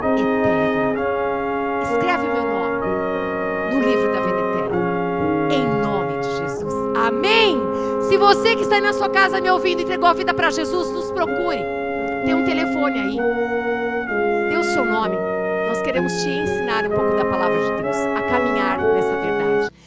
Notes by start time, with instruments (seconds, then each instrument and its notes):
0.00 tuba C4, trombone D#4, horn G#4, trumpet D#5
0.94 trombone C#4, tuba C#4, trumpet F5
1.87 tuba A#3, horn A#4
2.80 tuba F#3, trumpet D#5
3.76 tuba G#3, trombone C4, horn G#4
4.22 tuba F#3
4.71 tuba F3, trombone C#4, trumpet F5
5.19 tuba D#3
5.65 tuba C#3
6.57 tuba G#3, trombone C4, trumpet D#5
11.25 tuba C#4, trombone C#4, trumpet F5
12.21 tuba C4
13.13 tuba A#3, horn A#4, trumpet F#5
14.07 tuba G#3, horn F4, trumpet F5
15.01 tuba F#3, horn A#4, trumpet D#5
15.94 tuba F3, horn G#4, trumpet G#5
16.43 tuba F#3
16.87 tuba G#3, trombone C4, trumpet D#5
17.81 tuba C#4, trombone C#4, trumpet E5
18.29 tuba B3
18.73 horn F#4, trumpet F#5
18.80 tuba A3
19.21 tuba G#3, horn G#4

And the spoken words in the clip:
eterna. Escreve o meu nome no livro da vida eterna. Em nome de Jesus. Amém. Se você que está aí na sua casa me ouvindo entregou a vida para Jesus, nos procure. Tem um telefone aí. Dê o seu nome. Nós queremos te ensinar um pouco da palavra de Deus, a caminhar nessa verdade.